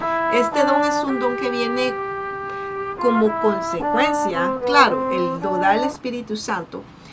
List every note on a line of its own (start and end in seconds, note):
0.00 0.52 E4
0.52 1.06 D4
1.08 2.97 G4
2.97 3.24 F4
3.25 3.79 E4
3.81 4.32 D4
4.32 4.59 C4
4.59 4.86 B3
4.88 5.39 C4
5.39 5.93 D4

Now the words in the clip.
Este don es un don que viene como consecuencia, claro, el lo da el Espíritu Santo,